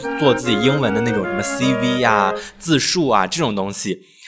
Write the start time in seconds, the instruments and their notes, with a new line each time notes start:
0.00 bassoon A#3, clarinet C#4 A#4, trumpet G5
0.20 bassoon C4, clarinet D#4
0.41 bassoon C#4, clarinet F4 G#4, trumpet F5
0.61 bassoon C4, clarinet D#4
0.79 bassoon A#3, clarinet C#4 A#4, trumpet F#5
1.02 clarinet D#4 C5
1.20 bassoon G#3, clarinet F4 C#5, trumpet F5
1.43 clarinet C#4
1.59 bassoon G3, clarinet A#4, trumpet D#5
2.00 bassoon G#3, clarinet G#4 C5